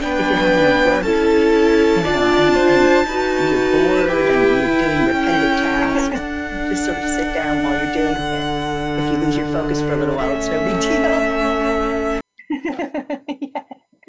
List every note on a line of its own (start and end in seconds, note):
0.00 1.01 B3
0.00 1.02 D4
0.00 1.03 B4
0.00 1.02 G5
1.01 2.03 C#4
1.01 2.04 E4
1.01 2.04 A4
1.01 4.07 A5
2.04 3.04 D4
2.04 3.06 F4
2.04 2.54 D5
2.54 3.05 C5
3.04 4.06 D#4
3.04 4.09 F#4
3.04 5.08 B4
4.07 5.08 E4
4.07 4.60 G4
4.07 6.11 G5
4.61 6.12 E4
5.08 6.11 C#4
5.08 12.19 A4
6.11 8.15 D4
6.11 10.19 D4
6.11 10.17 F#5
8.16 10.19 D3
10.17 12.21 A3
10.17 12.21 C#4
10.17 12.20 E5